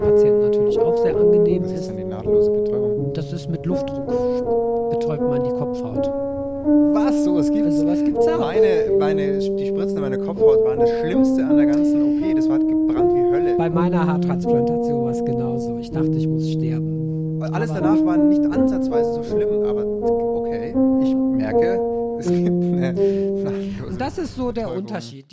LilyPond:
\new Staff \with { instrumentName = "tuba" } { \time 4/4 \tempo 4 = 81 gis4 ais8 gis8 fis4 gis4 | cis4 cis'8 b8 ais4 b4 | cis'4 d'2 ais8 a8 | g2 a8 ais8 c'8 d'8~ |
d'8 dis'4 f'4 f4 ais8~ | ais4. dis2~ dis8 | dis'8 d'8 c'8 ais8 gis4 ais4 | c'4 ais4 f4 g4 | }